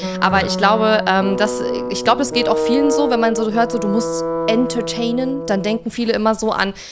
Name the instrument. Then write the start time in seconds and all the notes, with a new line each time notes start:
bassoon
0.00 F#3
1.16 B2
2.30 D#3
3.49 E3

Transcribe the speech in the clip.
Aber ja. ich glaube, ähm, dass, ich glaube, es geht auch vielen so, wenn man so hört, so du musst entertainen, dann denken viele immer so an